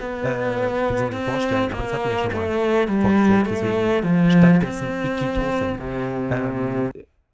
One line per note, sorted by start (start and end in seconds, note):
0.00 1.12 B3
1.12 1.69 C4
1.72 2.30 A#3
2.32 2.87 A3
2.87 3.45 G3
3.45 4.03 A3
4.03 4.60 F3
4.63 5.78 C4
5.78 6.91 C3